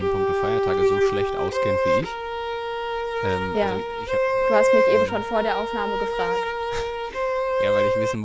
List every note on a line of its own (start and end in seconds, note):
0.00 1.51 G4
1.51 2.02 C5
2.04 4.07 A#4
4.07 5.08 C5
5.08 7.11 A#4
7.13 8.15 C5